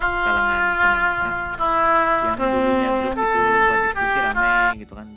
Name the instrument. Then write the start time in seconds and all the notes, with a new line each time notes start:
oboe
0.00 F4
1.58 E4
2.38 C4
3.16 A4
3.94 G4
4.34 F4